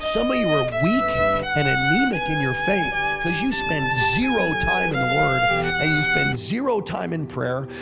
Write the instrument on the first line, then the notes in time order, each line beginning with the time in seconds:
violin
0.00 D#5
0.71 E5
1.42 F#5
2.12 G#5
3.51 A5
4.21 G#5
4.93 F5
5.63 F#5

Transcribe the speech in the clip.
Some of you are weak and anemic in your faith because you spend zero time in the Word and you spend zero time in prayer,